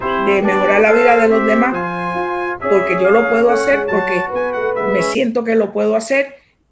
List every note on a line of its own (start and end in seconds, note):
0.00 0.41 C4
0.00 0.41 E4
0.00 0.87 G4
0.00 0.43 C5
0.41 0.84 B3
0.41 0.86 D4
0.41 0.85 D5
0.85 1.29 A3
0.85 1.30 A4
0.85 2.60 C5
0.85 1.28 F5
1.29 1.71 C4
1.29 1.73 G4
1.29 1.72 E5
1.71 2.14 F3
1.71 2.60 F4
1.71 2.59 G#5
2.14 2.57 F4
2.60 3.46 C#4
2.60 3.43 G#4
2.60 4.28 C#5
2.60 3.03 E5
3.03 3.46 F5
3.43 3.68 A3
3.43 3.86 C#4
3.43 3.87 F#5
3.71 3.88 G#3
3.87 4.31 F#3
3.87 4.76 F#4
3.87 4.30 A5
4.28 4.54 B3
4.28 5.14 B4
4.34 4.52 G#5
4.52 4.75 A3
4.52 4.74 F#5
4.75 5.15 G#3
4.75 4.96 B3
4.75 5.15 E5
4.96 5.15 C#4